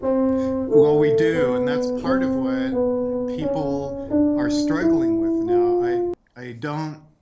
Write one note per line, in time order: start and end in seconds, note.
0.02 0.69 C4
0.69 1.33 A3
1.33 2.01 B3
2.05 2.72 C4
2.72 3.40 B3
3.41 4.09 C#4
4.10 4.78 D4
4.81 5.46 E4
5.46 6.14 F4